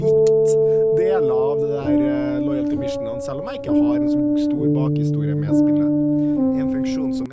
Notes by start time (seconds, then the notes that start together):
0.00 A3
1.83 D4
2.75 C#4
3.67 D4
4.56 D3
5.48 D4
6.36 C4